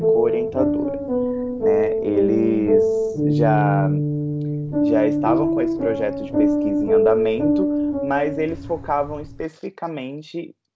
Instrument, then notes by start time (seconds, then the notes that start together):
tuba
0.00 A3
0.56 D4
0.82 C#4
1.08 B3
1.60 A3
2.13 G3
2.66 A3
3.15 D3
4.72 D4
5.25 E4
5.79 C#4
6.33 D4
6.86 A3
7.39 D4
7.92 C#4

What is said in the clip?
co-orientadora né? Eles já já estavam com esse projeto de pesquisa em andamento, mas eles focavam especificamente